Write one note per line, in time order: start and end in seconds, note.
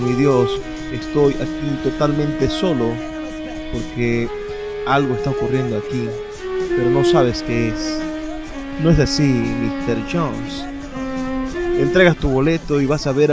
0.00 0.60 G4
0.60 4.24 D#4
4.25 6.37 G#4
6.39 6.68 F#4
6.68 7.28 F4
7.28 8.49 D#4
8.51 10.92 C#4
10.92 11.53 C4
11.53 12.13 F4